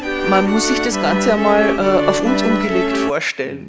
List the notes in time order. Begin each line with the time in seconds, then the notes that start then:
0.00 B3 D4 G4 G5
0.45 A3 F#4 F#5
0.89 G3 B4 E5
1.34 A3 C#4 A4
1.58 G4
1.79 D3 D4 F#4 D5
2.20 G3 B4 E5
2.67 A3 C#4 A4
2.91 G4